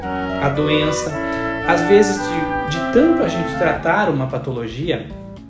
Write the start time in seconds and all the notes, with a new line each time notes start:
0.00 F#3 C#4 A#4 F#5
0.27 E5
0.54 B3 F#4 B4 D5
1.08 C#4 E4 A4 E5
1.62 D4 F#5
2.15 B3 G4 G5
2.69 C4 E5
3.25 A3 A4
3.51 F5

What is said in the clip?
a doença, às vezes, de, de tanto a gente tratar uma patologia,